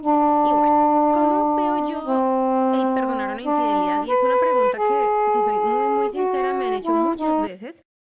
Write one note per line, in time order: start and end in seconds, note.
0.00 2.02 D4
2.02 3.38 C4
3.42 4.06 D4
4.06 4.74 B4
4.74 6.11 G#4
6.11 6.79 F#4
6.81 7.15 E4
7.16 7.47 D#4